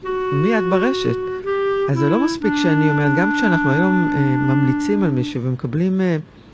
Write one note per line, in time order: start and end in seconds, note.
0.02 1.43 F#4
1.43 1.91 G4
1.92 2.39 E4
2.39 5.35 D4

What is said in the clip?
מי את ברשת. אז זה לא מספיק שאני אומרת, גם כשאנחנו היום אה, ממליצים על מישהו ומקבלים אה,